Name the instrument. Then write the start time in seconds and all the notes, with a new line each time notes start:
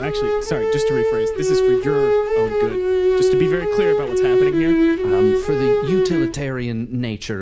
viola
0.00 G#4
0.46 A4
1.35 F#4
1.82 G#4
2.27 A4
2.49 G#4
2.70 F#4
3.60 G#4
4.08 F#4
4.52 E4
4.97 F#4
5.43 G#4
5.87 F#4
6.09 E4